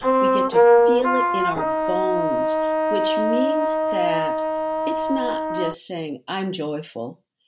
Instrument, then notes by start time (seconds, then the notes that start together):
trombone
0.02 C4
0.51 A#3
1.03 F4
1.58 D#4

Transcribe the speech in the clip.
we get to feel it in our bones which means that it's not just saying i'm joyful.